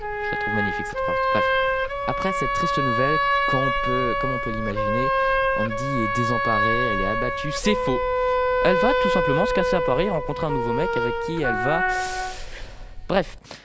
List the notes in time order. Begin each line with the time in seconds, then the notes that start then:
0.00 G#4
0.94 C5
1.88 C#5
4.74 C5
5.69 C#5
7.63 B4
10.47 A#4
11.41 F#4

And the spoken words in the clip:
Je la trouve magnifique cette phrase. Bref, après cette triste nouvelle, peut, comme on peut l'imaginer, Andy est désemparée, elle est abattue, c'est faux. Elle va tout simplement se casser à Paris, rencontrer un nouveau mec avec qui elle va... Bref,